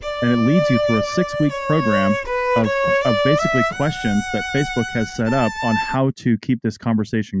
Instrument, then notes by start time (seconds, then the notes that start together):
violin
0.02 D5
1.49 C#5
2.26 B4
2.64 C#5
3.02 D5
3.39 E5
3.72 F#5
5.26 A5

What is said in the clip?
and it leads you through a six week program of, of basically questions that Facebook has set up on how to keep this conversation